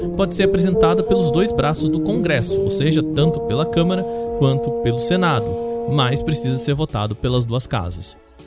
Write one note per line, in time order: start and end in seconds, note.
0.00 0.35 F3
0.39 0.73 G3
0.73 1.06 A3
1.06 1.76 A#3
1.77 2.12 D#3
2.12 2.48 F3
2.48 2.82 G3
2.82 3.17 D#3
3.21 6.71 A#3